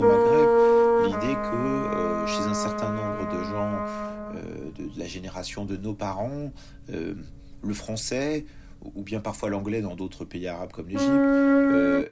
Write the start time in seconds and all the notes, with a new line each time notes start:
0.00 A#3
1.11 G#3
4.37 C#3
10.92 C#4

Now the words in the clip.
au Maghreb, l'idée que euh, chez un certain nombre de gens euh, de, la génération de nos parents, euh, le français ou bien parfois l'anglais dans d'autres pays arabes comme l'Égypte, euh,